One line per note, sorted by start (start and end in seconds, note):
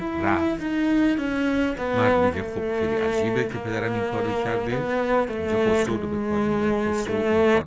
0.00 0.59 E4
0.59 1.18 D#4
1.18 1.76 C#4
1.77 2.33 B3
2.33 3.50 A3
3.52 4.70 A#3
4.70 5.28 B3
5.28 5.87 A3
5.88 7.06 G#3
7.07 7.61 A3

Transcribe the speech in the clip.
رفت. مرد میگه خب خیلی عجیبه که پدرم این کار رو کرده. اینجا خسرو رو به کار می‌بره. خسرو این کار